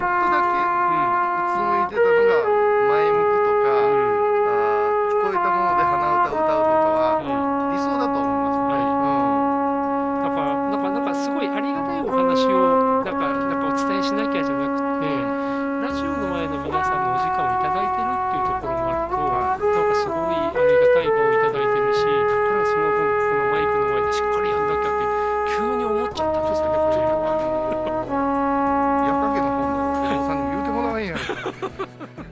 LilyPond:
\new Staff \with { instrumentName = "trombone" } { \time 4/4 \tempo 4 = 62 f'2 ais'8 gis'4.~ | gis'4. f'4 dis'4 cis'8~ | cis'1~ | cis'8 c'4 cis'2~ cis'8~ |
cis'4~ cis'16 fis'2 e'8 fis'16~ | fis'16 gis'8 e'8 b'8 a'8 gis'4.~ gis'16~ | gis'2. dis'4~ | dis'4 cis'2. | }